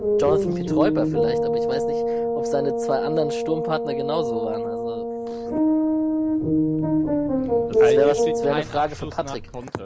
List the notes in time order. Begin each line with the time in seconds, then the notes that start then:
0.00 G#3
0.25 G3
0.44 F3
0.67 D#3
1.14 A#3
5.51 D#4
6.42 D#3
6.82 D#4
7.06 D4
7.28 C4
7.48 A#3
7.72 A3
8.15 A#3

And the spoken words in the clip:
Jonathan Pietreuper vielleicht, aber ich weiß nicht, ob seine zwei anderen Sturmpartner genauso waren. Also hm. das wäre wär eine Frage für Patrick.